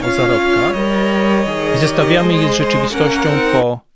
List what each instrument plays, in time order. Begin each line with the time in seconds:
0.00 cello C#4, viola F4, violin C#5 F5
0.72 cello G3, viola A#4, violin D#5
1.46 cello D#3, viola G#4
1.83 viola G4
2.17 cello G#3, viola G#4, violin C5
2.90 cello A#3, viola C#4, violin A#4 F#5
3.26 cello C4, viola D#4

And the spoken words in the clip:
o zarobkach, i zestawiamy je z rzeczywistością po